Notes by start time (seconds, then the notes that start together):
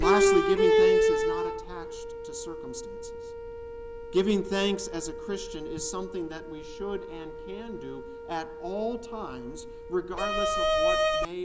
0.02 G4
0.56 A4
1.63 A#4
10.18 D#5